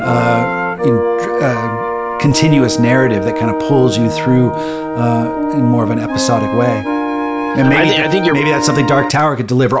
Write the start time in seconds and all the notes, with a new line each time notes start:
0.00 F3 C4 A4 F5
0.75 A#3 F4 D5
1.50 F4 A#4
2.29 D#4 G5
3.79 D#3
4.55 D#4
5.35 D4
6.07 C4 C5 G#5
6.81 D4 F4 A#4
7.58 D#4 G5
8.34 F4 A#5
8.56 D4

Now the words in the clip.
Uh, in, uh, continuous narrative that kind of pulls you through uh, in more of an episodic way. And maybe, thi- I think you're- maybe that's something Dark Tower could deliver.